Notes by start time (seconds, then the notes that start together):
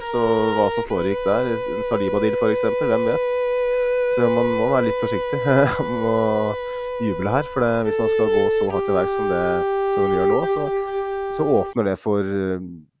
0.00 A#4
0.89 B4
7.83 A4
8.70 G4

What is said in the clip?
Så hva som foregikk der, en Saliba-deal f.eks., hvem vet? Så man må være litt forsiktig med å juble her. For det, hvis man skal gå så hardt til verks som, det- som de gjør nå, så, så åpner det for eh,